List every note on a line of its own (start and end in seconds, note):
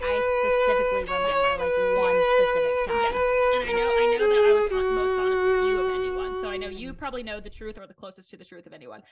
0.00 1.03 B4
1.07 1.58 C#5
1.58 2.87 B4
2.87 3.12 A#4
3.12 3.64 B4
3.67 4.18 A#4
4.19 4.70 G#4
4.70 6.77 F#4